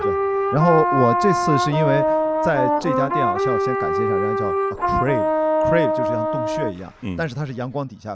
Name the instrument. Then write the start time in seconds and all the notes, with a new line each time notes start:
trombone
0.00 G4
0.58 F4
1.70 D#4
2.54 D4
2.83 C4
3.09 F4
3.35 G4
4.80 F4
5.06 D#4